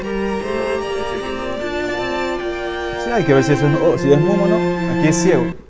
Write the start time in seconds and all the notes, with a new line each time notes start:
0.00 G3 G4 A#4 A#5
0.42 A3 C5
0.80 A#3 D5
1.20 C4
1.60 D4 F4 A5
1.98 C4
2.38 A#3 G5
3.18 C4 E4 C5
3.94 F3 F4 A5
4.77 E4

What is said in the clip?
Que no, ese que no tenía un ojo. Sí, hay que ver si eso es, oh, si es mumo o no. Aquí es ciego.